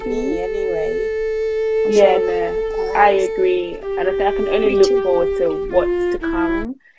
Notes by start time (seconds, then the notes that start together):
0.00 A4
3.81 G4
5.69 F4
6.21 E4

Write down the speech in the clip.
mm-hmm. me, anyway. I'm yeah, sure no, I agree, and I think I can only me look too. forward to what's to come.